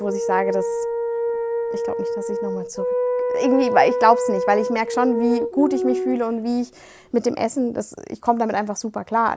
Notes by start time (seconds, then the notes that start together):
0.00 A#4
2.74 B4
4.84 A#4
5.51 F#4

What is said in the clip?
wo ich sage, dass ich glaube nicht, dass ich nochmal zurück. Irgendwie, weil ich glaube es nicht, weil ich merke schon, wie gut ich mich fühle und wie ich mit dem Essen, das, ich komme damit einfach super klar.